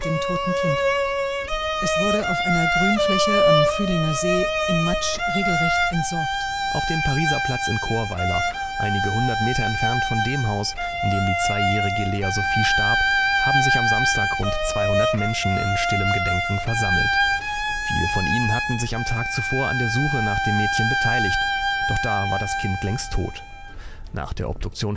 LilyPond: \new Staff \with { instrumentName = "violin" } { \time 4/4 \tempo 4 = 81 cis''2 dis''4 f''4 | d''4 dis''2 f''4 | g''2. f''8 g''8~ | g''2~ g''8 f''4.~ |
f''8 g''2. dis''8~ | dis''8 f''2 g''4 gis''8~ | gis''4. g''2~ g''8~ | g''1 | }